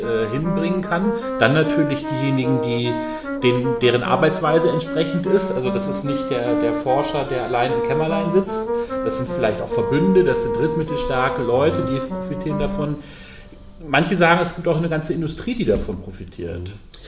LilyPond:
\new Staff \with { instrumentName = "bassoon" } { \time 4/4 \tempo 4 = 149 gis4 g4 gis8 ais8 c'4 | d'4 dis'4 dis4 dis'4 | cis'8 b8 ais8 gis8 fis4 b4 | cis'4 fis4 g4 c'4 |
d'4 dis'4 f'4 ais4 | g4 a8 ais8 c'4 f4 | ais2. b4~ | b4 c'4 fis4 g4 | }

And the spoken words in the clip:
äh, hinbringen kann. Dann natürlich diejenigen, die den, deren Arbeitsweise entsprechend ist. Also das ist nicht der, der Forscher, der allein im Kämmerlein sitzt. Das sind vielleicht auch Verbünde, das sind drittmittelstarke Leute, die profitieren davon. Manche sagen, es gibt auch eine ganze Industrie, die davon profitiert.